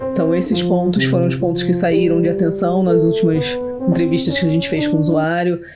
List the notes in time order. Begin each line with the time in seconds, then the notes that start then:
0.00 C4
0.51 F3
0.95 C3
1.40 F3
1.90 G3
2.86 A3
3.34 B3
3.79 C4
4.29 C#4
4.76 D4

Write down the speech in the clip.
Então, esses pontos foram os pontos que saíram de atenção nas últimas entrevistas que a gente fez com o usuário.